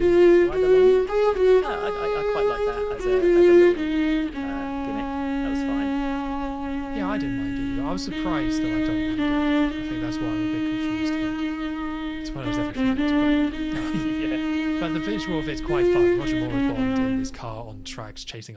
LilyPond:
\new Staff \with { instrumentName = "viola" } { \time 4/4 \tempo 4 = 111 f'4 fis'4 gis'8 fis'8 gis'4~ | gis'4. fis'8 f'4 dis'4 | cis'1~ | cis'2. dis'4~ |
dis'4 d'4 dis'2~ | dis'2. d'8 c'8 | d'4 dis'2.~ | dis'4 f'4 dis'8 cis'8 c'4 | }